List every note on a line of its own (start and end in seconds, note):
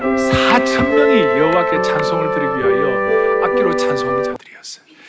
0.00 0.88 C4
0.00 0.89 G4
0.00 2.62 C5
0.00 1.74 E5
0.88 1.73 A3
0.88 2.61 A4
1.73 2.60 F#3
1.73 4.35 D5
2.61 3.05 G3
2.61 4.35 G4
2.61 4.36 B4
3.06 3.50 A3
3.51 4.36 B3